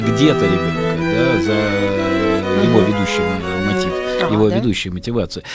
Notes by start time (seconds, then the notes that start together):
0.00 E3 B3 G4 E5
0.75 A4
0.97 E4 B4 G5
1.42 A3 C5 F#5
1.66 B3 D#4 B4
1.95 C4 E4 E5
2.18 A4
2.39 B3 F#4 B4 D#5
2.67 A3
2.90 G#3 G#4 F5
3.40 A#3 F#4 C#5 F#5
3.62 F#3
3.88 B3 D#5
4.10 B4